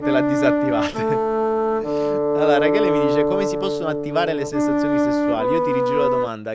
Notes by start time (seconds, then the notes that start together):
0.00 D4
0.93 A3
1.82 D3
4.51 D4
5.37 B3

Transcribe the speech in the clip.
te l'ha disattivate? Allora, Rachele mi dice come si possono attivare le sensazioni sessuali? Io ti rigiro la domanda,